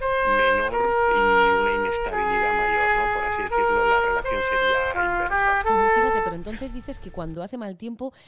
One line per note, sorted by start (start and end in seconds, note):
0.00 0.71 C5
0.72 2.11 A#4
2.11 3.50 G#4
3.50 4.21 A#4
4.24 4.94 C5
4.94 5.29 F4
5.29 5.64 G4
5.64 6.35 A4